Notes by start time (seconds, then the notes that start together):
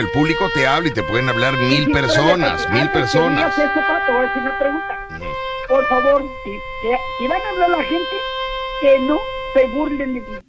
0.00 A#4
0.97 C5
1.89 A#4
2.13 G#4
2.37 G4
5.20 C5
5.67 D5
6.15 C5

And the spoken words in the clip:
El público te habla y te pueden hablar mil personas, mil personas. te voy a decir una pregunta. Por favor, si, si van a hablar a la gente, que no se burlen de mí.